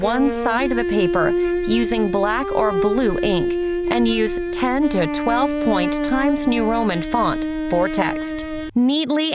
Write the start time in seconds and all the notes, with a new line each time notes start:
0.01 A#3
0.59 F4
2.39 G4
3.00 F4
4.79 D4
6.90 D#4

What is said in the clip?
one side of the paper using black or blue ink and use 10 to 12 point Times New Roman font for text. Neatly